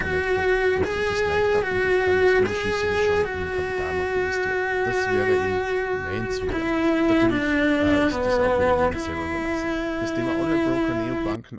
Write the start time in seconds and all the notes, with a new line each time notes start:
0.00 F#4
0.84 G#4
1.62 F#4
2.45 G#4
3.24 F#4
6.52 E4
7.30 D4
8.11 B3
8.92 E4